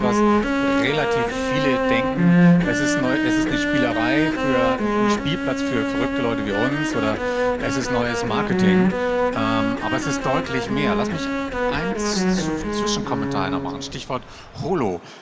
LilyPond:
\new Staff \with { instrumentName = "cello" } { \time 4/4 \tempo 4 = 138 gis4 cis'4 ais4 c'4~ | c'4 f4 d'4 dis'4 | d'4 dis'4 c'4 gis4 | cis'2. d'8 dis'8 |
cis'8 b4 cis'8 b8 ais8 gis8 fis8~ | fis8 b4 cis'4 dis'8 cis'8 c'8 | ais8 gis4 cis'4 b8 ais8 gis8 | fis8 dis8 gis4 cis2 | }